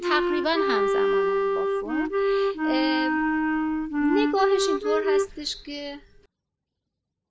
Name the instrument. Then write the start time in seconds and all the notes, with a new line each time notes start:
clarinet
0.00 F4
0.53 G4
1.84 D#4
2.10 G4
2.54 D#4
3.89 D4
4.34 G4
4.81 G#4
5.02 G4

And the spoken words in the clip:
تقریبا همزمانن با فروم. نگاهش اینطور هستش که